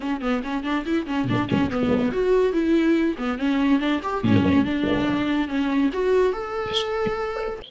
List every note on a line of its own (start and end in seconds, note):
0.00 0.21 C#4
0.21 0.42 B3
0.43 0.63 C#4
0.63 0.85 D4
0.85 1.06 E4
1.06 1.27 C#4
1.28 1.48 D4
1.48 1.70 C#4
1.70 2.12 B3
2.12 2.52 F#4
2.52 3.16 E4
3.18 3.38 B3
3.38 3.79 C#4
3.79 4.00 D4
4.02 4.23 G4
4.24 4.64 C#4
4.64 5.48 D4
5.48 5.90 C#4
5.93 6.32 F#4
6.32 7.59 A4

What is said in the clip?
looking for, feeling for this imprint,